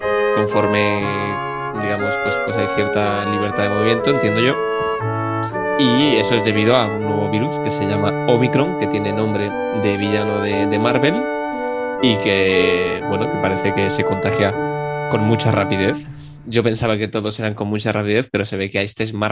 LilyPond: <<
  \new Staff \with { instrumentName = "trumpet" } { \time 4/4 \tempo 4 = 120 dis''4 c''4 cis''4. dis''8 | f''4 fis''4 cis''4 d''4 | e''4 cis''4 a'4 d''4 | e''2 fis''2~ |
fis''2. g''4~ | g''4 fis''2. | e''2 fis''2 | e''4 fis''2. | }
  \new Staff \with { instrumentName = "horn" } { \time 4/4 c''4 gis'2. | cis''2 b'8 ais'8 b'4~ | b'4 a'4 e'4 a'4 | b'4 a'2.~ |
a'2. b'4 | a'2. b'4~ | b'4 a'2.~ | a'1 | }
  \new Staff \with { instrumentName = "trombone" } { \time 4/4 gis'4 dis'4 f'4. fis'8 | gis'4 cis'4 fis'2 | e'2 cis'4 d'4~ | d'4 cis'4 d'2~ |
d'1 | e'4 d'2.~ | d'4 cis'4 d'2~ | d'8 cis'8 d'2. | }
  \new Staff \with { instrumentName = "tuba" } { \time 4/4 gis2 cis2 | cis'8 b8 ais8 gis8 fis4 b8 a8 | gis8 e8 a4 a,4 fis4 | g4 a4 d2~ |
d4 d'4 cis'4 b4 | cis'4 d'2 b4 | g4 a4 d8 e8 fis8 d8 | a4 d2 d'4 | }
>>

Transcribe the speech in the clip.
conforme, digamos, pues, pues hay cierta libertad de movimiento, entiendo yo. Y eso es debido a un nuevo virus que se llama Omicron, que tiene nombre de villano de, de Marvel y que, bueno, que parece que se contagia con mucha rapidez. Yo pensaba que todos eran con mucha rapidez, pero se ve que este es más